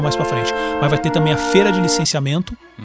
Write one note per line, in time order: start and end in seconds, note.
0.00 1.01 A3
0.00 0.51 F4
0.00 1.02 C5
0.00 2.05 F5
0.53 1.03 D#4
1.01 2.03 A#3
1.01 2.05 D4
1.01 2.05 A#4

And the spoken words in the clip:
mais para frente. Mas vai ter também a feira de licenciamento,